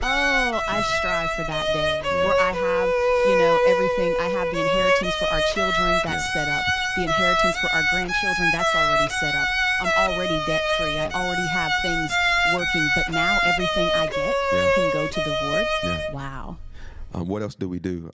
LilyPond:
\new Staff \with { instrumentName = "violin" } { \time 4/4 \tempo 4 = 119 fis''4 e''2 dis''4 | cis''4 b'2.~ | b'4 cis''4 dis''4 e''4 | fis''2 e''4 fis''4 |
gis''4 e''4 fis''4. e''8 | dis''2 fis''2 | f''4 fis''4 f''4 dis''4 | cis''2 dis''2 | }